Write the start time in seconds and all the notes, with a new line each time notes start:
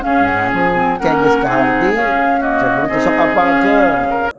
0.00 C#4 G#4 F5
0.25 F#5
0.53 F3 G#5
0.73 C4
0.97 A#3 C#4 A#4 F#5
1.45 C4 D#4 G#4
1.94 C#4 F5
2.40 A#3 F#4 D#5
2.88 C4 D#4 G#4
3.34 C#4 F5
3.87 C#3
4.10 A#4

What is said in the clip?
nerang kayak geus kaharti cek guru teh sok apalkeun.